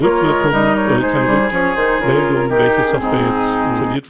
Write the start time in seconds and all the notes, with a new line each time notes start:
0.00 A#3 F4 A#4 C#5
0.24 G#3
0.49 G3 D#4 D#5
0.75 C#5
0.99 G#3 G#4 C5
1.26 G3
1.50 F3 C#4 C#5
1.75 D#3 D#4 C5
1.98 C#3 F4 A#4
2.49 D#3 D#4 G4
2.76 G#4
2.88 C#4
2.98 G#2 C4 D#4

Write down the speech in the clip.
Rückwirkung, äh, keine Rückmeldung, welche Software jetzt Hm. installiert